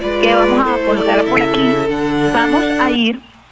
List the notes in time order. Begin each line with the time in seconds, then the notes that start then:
0.00 G#3 F4 B4 D5
0.63 A3 E4 A4 C5
0.96 D5
1.25 C#3 E5
1.88 D3 D4 F#5
2.35 D4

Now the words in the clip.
que vamos a colocar por aquí. Vamos a ir